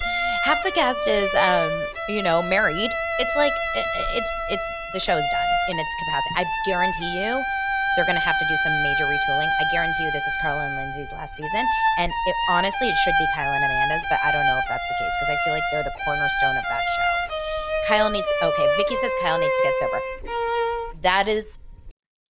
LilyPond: \new Staff \with { instrumentName = "violin" } { \time 4/4 \tempo 4 = 92 f''4 d''2 e''4~ | e''2.~ e''8. f''16~ | f''8. ais''4 a''4 g''4~ g''16~ | g''1~ |
g''4. a''4 ais''4 g''8~ | g''8 gis''4 g''4 f''4.~ | f''8 g''4 f''4 dis''4. | d''4 c''2 ais'4 | }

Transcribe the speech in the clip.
half the cast is um you know married. It's like it's it's the show's done in its capacity. I guarantee you they're going to have to do some major retooling. I guarantee you this is Carla and Lindsay's last season. And it honestly, it should be Kyle and Amanda's, but I don't know if that's the case because I feel like they're the cornerstone of that show. Kyle needs, okay, Vicky says Kyle needs to get sober. That is,